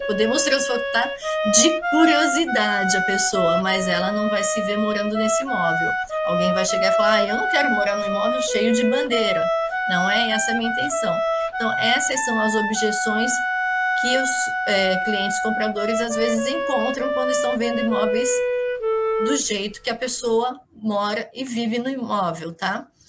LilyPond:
\new Staff \with { instrumentName = "clarinet" } { \time 4/4 \tempo 4 = 99 cis''2 dis''4 f''4 | fis''4. e''8 dis''2~ | dis''8 e''8 fis''4 dis''4 e''4 | fis''4 dis''4 b'4 e''4 |
fis''4 g''8 fis''8 e''4 fis''4 | a''4 fis''2.~ | fis''2 e''8 d''8 cis''4 | d''4 cis''8 b'4. a'4 | }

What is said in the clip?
Podemos transportar de curiosidade a pessoa, mas ela não vai se ver morando nesse imóvel. Alguém vai chegar e falar: ah, eu não quero morar num imóvel cheio de bandeira. Não é essa a minha intenção. Então, essas são as objeções que os é, clientes compradores às vezes encontram quando estão vendo imóveis do jeito que a pessoa mora e vive no imóvel, tá?